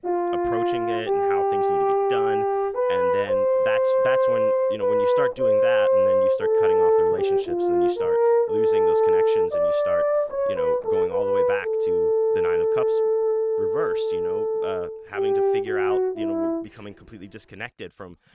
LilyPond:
\new Staff \with { instrumentName = "horn" } { \time 4/4 \tempo 4 = 115 f'2 g'2~ | g'4~ g'16 b'4 c''4.~ c''16~ | c''4~ c''16 b'4 c''4.~ c''16~ | c''16 a'4. g'8 f'4 ais'8.~ |
ais'16 a'2 d''4. cis''16~ | cis''16 b'8 a'8 b'4 a'4.~ a'16~ | a'1~ | a'4 g'4 fis'4 e'4 | }